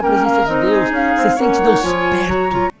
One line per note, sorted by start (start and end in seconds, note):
0.00 0.46 A#3
0.00 0.45 C#4
0.00 0.70 A#4
0.00 0.25 G5
0.25 0.45 F5
0.45 0.91 C4
0.45 1.37 D#4
0.45 0.90 D#5
0.70 1.35 G#4
0.91 1.13 C#4
0.91 1.37 F5
1.17 1.38 C4
1.35 1.83 A#3
1.35 1.60 C#4
1.35 2.70 C#5
1.35 1.82 F#5
1.60 1.81 D#4
1.81 2.27 F3
1.81 2.26 F4
1.81 2.28 G#5
2.26 2.70 F#3
2.26 2.49 F#4
2.26 2.70 A#5
2.51 2.70 F4